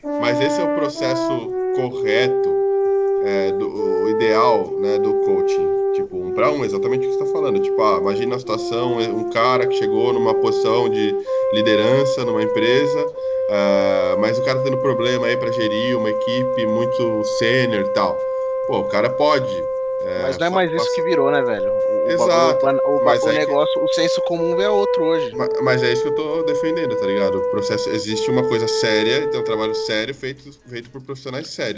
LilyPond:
\new Staff \with { instrumentName = "horn" } { \time 4/4 \tempo 4 = 64 d'4 e'8 fis'8 g'2 | a'4 g'4. fis'8 g'4~ | g'4 f'4 g'2 | c''4 b'4 c''2~ |
c''1~ | c''2 b'4 c''4~ | c''2 b'4 a'4 | b'2 a'2 | }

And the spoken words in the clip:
mas esse é o processo correto é, do ideal né, do coaching. Tipo, um para um, exatamente o que você está falando. Tipo, ah, imagina a situação, um cara que chegou numa posição de liderança numa empresa, uh, mas o cara tá tendo problema aí para gerir uma equipe muito sênior e tal. Pô, o cara pode. É, mas não é mais passa... isso que virou, né, velho? O, Exato. O, o, o negócio, que... o senso comum é outro hoje. Mas, mas, é isso que eu tô defendendo, tá ligado? O processo, existe uma coisa séria, tem um trabalho sério feito, feito por profissionais sérios.